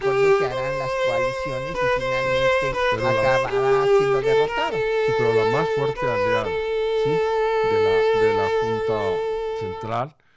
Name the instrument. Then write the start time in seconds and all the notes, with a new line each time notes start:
violin
0.01 G4
0.50 C5
1.74 B4
1.99 C5
2.73 B4
2.98 C5
3.49 G4
4.22 A4
4.47 A#4
4.71 A4
5.95 B4
6.43 A4